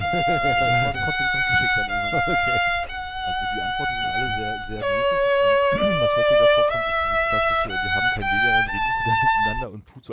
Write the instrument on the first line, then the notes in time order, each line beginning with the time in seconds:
violin
0.00 F5
0.93 F#5
1.88 F5
2.89 F#5
4.81 C#5
5.78 D5
6.70 E5
7.69 F#5
8.21 G5
8.67 A5